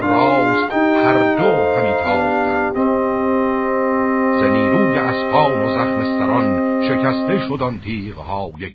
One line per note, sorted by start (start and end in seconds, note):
0.00 0.68 D4
0.00 0.69 F4
0.00 0.34 A#4
0.00 0.69 F5
0.34 0.68 G#4
0.70 2.07 D#4
0.70 1.38 D#4
0.70 1.38 G4
0.70 1.36 G5
1.36 2.04 A3
1.36 2.09 C5
1.36 2.72 F5
2.04 2.72 B3
2.04 2.74 D4
2.04 7.55 G4
2.74 7.51 C4
2.74 7.52 C4
2.74 7.51 D#5